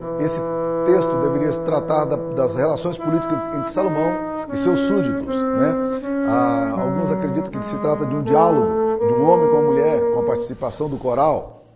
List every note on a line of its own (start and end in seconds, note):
0.00 2.98 E3
2.98 3.73 E4
3.74 4.47 D#4
4.47 5.22 C#4
5.26 6.01 C4
6.01 6.74 C#4
6.74 7.49 F#3
7.52 8.24 G#3
8.24 8.98 A3
8.98 10.48 A#3